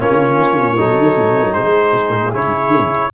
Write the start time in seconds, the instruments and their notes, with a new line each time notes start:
0.00 tuba A#3, trombone C#4, horn F4, trumpet C#5
0.77 tuba F#3, trombone D#4, horn A4
1.53 tuba G#3, horn G#4, trumpet C5
2.33 tuba C#3, trombone E4, trumpet C#5